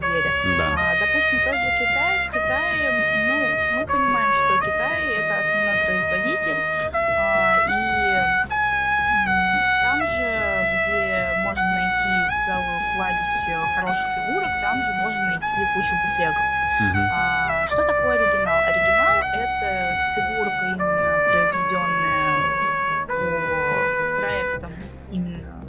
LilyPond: \new Staff \with { instrumentName = "trumpet" } { \time 4/4 \tempo 4 = 78 cis''4 dis''4 f''4 dis''4~ | dis''4 cis''4 dis''2~ | dis''4 e''4 fis''4 gis''4 | fis''4 e''2 fis''4 |
gis''2 fis''2 | gis''2 fis''8. e''16 d''4 | e''4 fis''2 d''4 | cis''2 b'2 | }